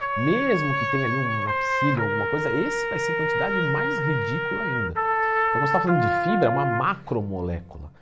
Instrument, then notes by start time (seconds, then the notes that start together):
trumpet
0.00 C#5
1.47 C5
1.98 A#4
4.95 A4
5.87 F4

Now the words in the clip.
Mesmo que tenha ali uma psyllium, alguma coisa, esse vai ser quantidade mais ridícula ainda. Então, quando você está falando de fibra, é uma macromolécula.